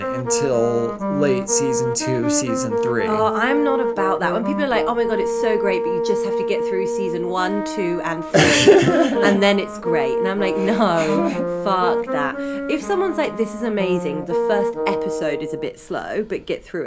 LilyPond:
\new Staff \with { instrumentName = "bassoon" } { \time 4/4 \tempo 4 = 122 c'8 ais8 gis4 g4 ais4 | dis'8 d'8 c'8 ais8 a4 ais4 | dis8 f8 g8 dis8 ais2~ | ais2. dis'4~ |
dis'4 d'4 c'8 ais8 gis4 | ais4 dis4 gis8 g8 f4 | ais8 c'8 cis'4 gis2 | f4 ais4 dis2 | }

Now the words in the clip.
until late season two, season three. Oh, I'm not about that. When people are like, "Oh my god, it's so great," but you just have to get through season one, two, and three, and then it's great. And I'm like, no, fuck that. If someone's like, "This is amazing," the first episode is a bit slow, but get through